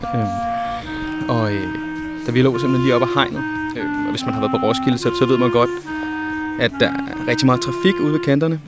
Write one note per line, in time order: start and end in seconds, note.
0.01 0.83 A#3
0.83 2.50 D#4
2.51 3.32 F4
3.32 3.74 D#4
3.75 4.17 D4
4.17 4.99 C4
4.99 5.82 F4
5.83 6.66 D#4
6.70 7.08 C#4
7.08 7.50 D#4
7.50 8.32 F4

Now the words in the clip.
Øh, og øh, da vi lå simpelthen lige op ad hegnet, øh, og hvis man har været på Roskilde, så, så ved man godt, at der er rigtig meget trafik ude ved kanterne.